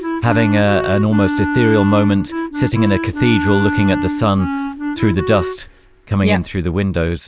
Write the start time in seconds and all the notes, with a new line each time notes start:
0.00 E4
0.24 D4
0.64 F#4
1.09 D4
2.28 E4
2.50 D4
2.71 E4
3.11 D4
4.33 C#4
4.76 D4
4.96 E4
5.14 F#4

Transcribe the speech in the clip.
having a, an almost ethereal moment sitting in a cathedral looking at the sun through the dust coming Yeah. in through the windows.